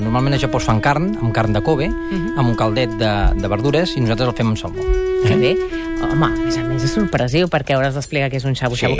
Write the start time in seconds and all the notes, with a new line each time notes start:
0.00 D#4
0.93 E4
4.74 F#4
5.70 E4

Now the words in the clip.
Normalment a Japó es fan carn, amb carn de Kobe, amb un caldet de, de verdures, i nosaltres el fem amb salmó. Que bé. Home, a més a més és sorpresiu perquè hauràs d'explicar què és un xabu-xabu, Sí.